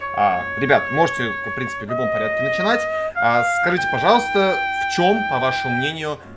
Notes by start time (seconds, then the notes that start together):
0.00 C#5
1.88 D#5
3.14 F5
3.76 G5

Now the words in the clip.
А, ребят, можете, в принципе, в любом порядке начинать. А, скажите, пожалуйста, в чем, по вашему мнению,